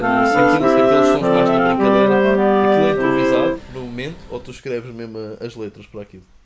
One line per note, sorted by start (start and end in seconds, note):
0.00 0.29 A3
0.00 0.31 C4
0.00 0.60 A4
0.00 0.59 F5
0.31 0.59 B3
0.31 0.59 D4
0.59 1.18 C4
0.59 0.88 E4
0.59 1.19 G4
0.59 1.18 E5
0.88 1.17 D4
1.19 1.78 F3
1.19 2.06 C4
1.19 1.77 A4
1.19 1.47 D5
1.47 1.58 E5
1.58 1.73 F5
1.77 2.95 G3
1.77 3.53 G4
1.77 2.07 D5
2.06 2.20 B3
2.06 2.36 C5
2.21 2.35 A3
2.35 2.94 B3
2.35 2.95 D5
2.95 3.53 C3
2.95 3.58 E4
2.95 3.56 C5